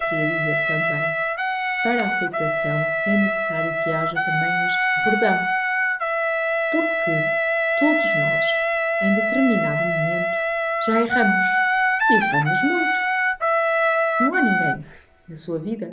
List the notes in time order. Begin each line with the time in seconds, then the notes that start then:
0.00 E5
1.37 F#5
2.32 E5
4.14 F#5
5.99 E5
11.09 F#5
12.00 A5
12.21 G5
12.32 A5
12.45 F#5
13.40 E5
14.32 F#5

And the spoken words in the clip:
queria dizer também, para a aceitação é necessário que haja também este perdão. Porque todos nós, em determinado momento, já erramos. E erramos muito. Não há ninguém na sua vida